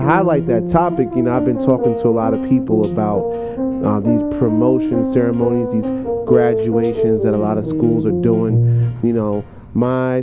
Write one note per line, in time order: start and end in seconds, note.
0.00 0.45 E3
0.46 0.90 F3
0.90 1.10 F4
1.10 1.31 E4
1.31 1.54 D4
1.54 1.76 C4
1.77 2.21 A#3
2.21 2.66 C4
2.67 3.12 F3
3.13 3.56 A#3
3.56 4.01 C4
4.04 4.46 D4
4.46 4.91 D#4
4.92 5.37 C4
5.38 5.82 B3
5.82 6.04 C4
6.04 6.25 A#3
6.25 6.70 A3
6.71 6.93 A#3
6.95 7.17 A3
7.17 7.38 G3
7.38 7.61 F3
7.62 8.06 D#3
8.06 8.47 F3
8.47 8.92 A#2